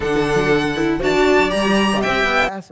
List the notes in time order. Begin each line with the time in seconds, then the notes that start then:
0.00 D3 D4 A4 F#5
0.75 E4
1.00 D4 F#4 D5 A5
1.48 G3 G4 A#5
2.02 C4 E5 G5
2.24 B3